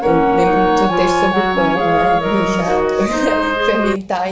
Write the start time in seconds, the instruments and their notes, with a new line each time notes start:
0.00 bassoon A#3, clarinet C#4, oboe C#5, flute F#5
0.43 clarinet D#4
0.88 bassoon F3, clarinet F4, flute G#5
1.31 bassoon F#3, clarinet F#4, flute F#5
1.53 clarinet C#4, flute G#5
1.75 bassoon G#3, clarinet G#4, flute F5
2.19 bassoon F#3, clarinet A#4, flute D#5
2.65 bassoon D#3, clarinet F#4
3.06 bassoon G#3, clarinet D#4, oboe C5
3.55 clarinet G#4
3.78 clarinet F#4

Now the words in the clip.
Eu lembro muito do texto sobre o pão, né? De uhum. deixar fermentar.